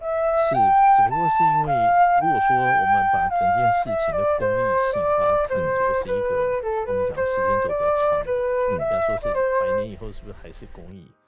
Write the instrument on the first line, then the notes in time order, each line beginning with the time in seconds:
flute
0.00 E5
0.53 G5
1.10 A5
1.66 F5
2.20 G5
3.30 F5
3.86 E5
4.12 D5
4.40 C5
4.92 D5
5.49 C5
6.06 B4
6.62 A4
6.85 B4
7.16 C5
7.68 D5
8.25 B4
8.78 E5
9.22 D5
9.34 C5